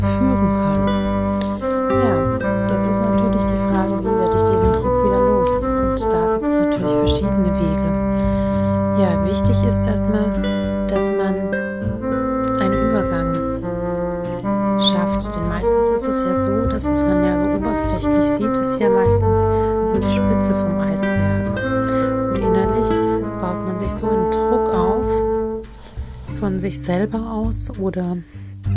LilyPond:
\new Staff \with { instrumentName = "bassoon" } { \time 4/4 \tempo 4 = 75 g2 c'4 g4~ | g4 a4 b4 c'8 a8 | d'8 d8 g2.~ | g2. c'4~ |
c'4 f4 g4 gis8 ais8 | c'4 d'4 dis'8 d'8 c'8 ais8 | a4 g2 c'4 | a4 gis4 a2 | }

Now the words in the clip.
führen können. Ja, jetzt ist natürlich die Frage, wie werde ich diesen Druck wieder los? Und da gibt es natürlich verschiedene Wege. Ja, wichtig ist erstmal, dass man einen Übergang schafft. Denn meistens ist es ja so, dass was man ja so oberflächlich sieht, ist ja meistens nur die Spitze vom Eisberg. Und innerlich baut man sich so einen Druck auf von sich selber aus oder